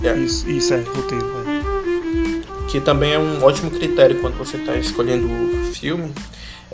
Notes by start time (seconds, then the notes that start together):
0.00 E4
0.44 F4
0.85 G4
1.44 D4
1.63 G4
1.84 F4
2.01 E4
2.48 G4
3.69 F4
4.33 D#4
4.45 D4 D#4
4.94 F4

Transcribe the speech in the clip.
É. Isso, isso, é, roteiro. É. Que também é um ótimo critério quando você está escolhendo o filme.